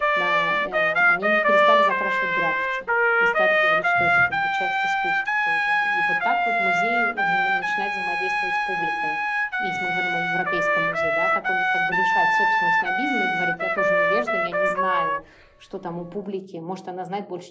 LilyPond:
\new Staff \with { instrumentName = "trumpet" } { \time 4/4 \tempo 4 = 126 d''4. dis''8 f''8 dis''8 d''4 | c''2 ais'4 dis''4 | f''4 g''2 gis''4~ | gis''4 f''2 g''4 |
gis''1 | fis''2 d''4 e''4 | fis''4 a''2 fis''4~ | fis''8 e''8 d''4 e''8 d''8 cis''4 | }